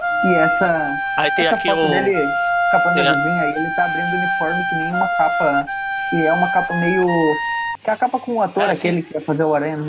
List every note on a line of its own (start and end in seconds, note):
0.00 0.71 F5
0.72 2.12 G5
2.12 3.53 F5
3.53 4.92 G5
4.92 5.62 F5
5.65 6.68 G5
6.68 7.04 G#5
7.07 7.75 A#5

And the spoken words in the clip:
E essa, Aí tem essa aqui foto o. dele escapando tem da a- vizinha aí, ele tá abrindo o uniforme que nem uma capa. Que é uma capa meio. Que é a capa com o ator, É, aquele que ia fazer o Aranha nos